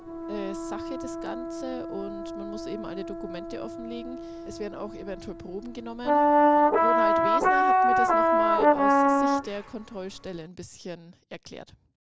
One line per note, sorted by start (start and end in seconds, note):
0.00 6.05 E4
6.05 6.72 D4
6.74 7.41 E4
7.44 8.09 F#4
8.09 8.60 E4
8.60 8.75 D4
8.75 9.43 C#4